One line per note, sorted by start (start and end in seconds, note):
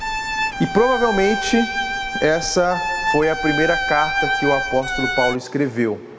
0.00 0.51 A5
0.51 2.66 G5
2.70 3.22 A5
3.22 4.81 G5
4.81 5.35 F#5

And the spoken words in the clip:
e provavelmente essa foi a primeira carta que o apóstolo Paulo escreveu.